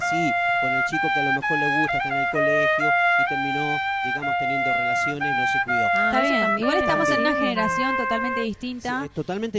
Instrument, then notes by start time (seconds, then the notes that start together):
trumpet
0.00 F5
0.91 G5
1.41 G#5
1.88 F5
1.99 G5
2.10 F5
2.34 D#5
2.80 F5
3.26 G5
4.21 F5
5.19 G5
5.67 F5
6.13 E5
6.62 D5
7.55 C5